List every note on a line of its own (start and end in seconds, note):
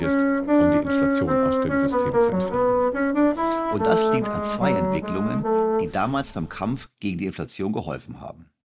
0.00 0.42 C#4
0.46 0.84 D4
0.84 1.25 C#4
1.26 1.67 C4
1.67 1.88 C#4
1.91 2.12 B3
2.12 2.31 A#3
2.31 2.50 F#3
2.50 2.91 B3
2.93 3.14 C#4
3.14 3.34 D4
3.36 3.77 E4
3.78 4.20 A3
4.21 4.59 G#3
4.59 5.01 F#3
5.01 5.42 G#3
5.42 5.84 A3